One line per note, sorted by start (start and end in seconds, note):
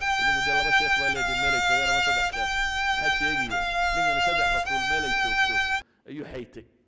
0.00 1.15 G5
1.15 2.31 F5
2.32 3.48 G5
3.50 4.65 F5
4.65 5.81 G5